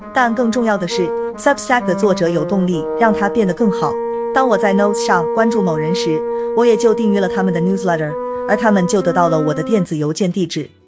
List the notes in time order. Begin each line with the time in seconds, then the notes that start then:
0.00 G#3
0.88 A#3
1.32 G#3
1.78 G3
2.23 F3
2.70 D#3
3.56 A#3
8.06 B3
8.97 C4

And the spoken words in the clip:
但更重要的是，Substack 的作者有动力让它变得更好。当我在 Notes 上关注某人时，我也就订阅了他们的 newsletter，而他们就得到了我的电子邮件地址。